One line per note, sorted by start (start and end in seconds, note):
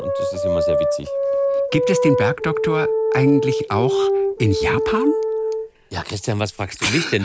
0.00 0.33 C#5
0.34 1.00 D5
1.03 1.68 C#5
1.68 2.35 B4
2.37 3.68 A4
3.68 4.35 G4
4.37 5.70 A4